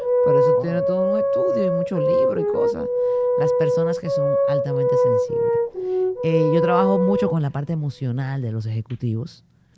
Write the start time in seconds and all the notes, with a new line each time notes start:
0.00 B4
0.64 C#5
1.92 C5
2.34 G#4
2.53 A#4
2.76 B4
4.03 C#5
4.66 B4
5.28 A#4
5.74 F#4
6.15 B4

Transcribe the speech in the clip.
Por eso tiene todo un estudio y muchos libros y cosas. Las personas que son altamente sensibles. Eh, yo trabajo mucho con la parte emocional de los ejecutivos.